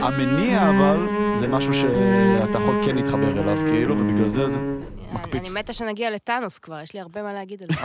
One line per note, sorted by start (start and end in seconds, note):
0.00 0.48 C#4
0.48 0.95 G3
0.95 1.44 G#3
1.45 1.93 C#3
1.93 2.41 G3
2.41 2.90 G#3
2.92 3.36 C#3
3.36 3.84 D#3
3.87 4.33 G#2
4.33 4.81 C#3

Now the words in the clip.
המניע אבל, זה משהו שאתה יכול כן להתחבר אליו, כאילו, ובגלל זה, זה- מקפיץ. אני מת שנגיע לת׳אנוס כבר, יש לי הרבה מה להגיד על זה.